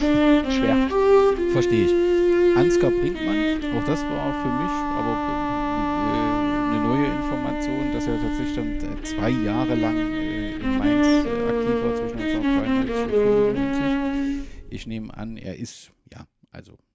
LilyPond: \new Staff \with { instrumentName = "viola" } { \time 4/4 \tempo 4 = 133 d'4 c'4 g'4 f'4~ | f'2. dis'4 | d'1~ | d'1~ |
d'1 | dis'2.~ dis'8 c'8 | d'4 ais2 dis'8 cis'8 | c'8 ais8 gis4 cis'2 | }